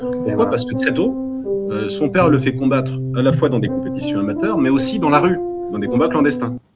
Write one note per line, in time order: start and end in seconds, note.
0.00 0.72 B3
0.72 1.44 C4
1.44 2.17 G3
2.19 3.66 C3
3.67 4.01 C4
4.01 4.35 D4
4.35 4.72 E4
4.76 5.13 C4
5.13 5.85 F4
5.85 6.58 B3